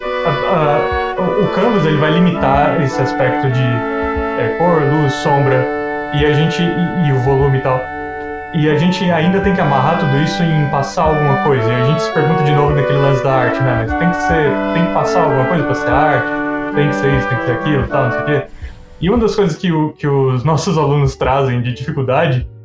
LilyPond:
<<
  \new Staff \with { instrumentName = "flute" } { \time 4/4 \tempo 4 = 104 d''4 fis''4 d''2 | e''4 fis''4 e''2 | fis''1~ | fis''2. a''4 |
g''2. fis''4 | e''4 fis''4 d''4 e''4 | fis''4 e''2 d''4~ | d''4 b'4 cis''4 d''4 | }
  \new Staff \with { instrumentName = "oboe" } { \time 4/4 b'4 cis''4 b'2 | a'1~ | a'1~ | a'1 |
b'2. d''4 | cis''2 b'4 a'8 g'8 | fis'4 b'4 a'8 g'8 fis'4~ | fis'4 g'2 fis'4 | }
  \new Staff \with { instrumentName = "clarinet" } { \time 4/4 fis'2. g'4 | cis'4 d'4 cis'2 | d'1~ | d'1~ |
d'1 | a'4 fis'2 e'4 | d'2 cis'4 d'4~ | d'2 e'8 g8 a4 | }
  \new Staff \with { instrumentName = "bassoon" } { \time 4/4 b4 ais4 b8 a8 g8 a8 | g8 fis8 e8 d8 a2 | d1~ | d2. fis4 |
g2. fis8 g8 | a4 ais4 b4 cis'4 | d'4 g4 a4 d4~ | d4 g4 e4 d4 | }
>>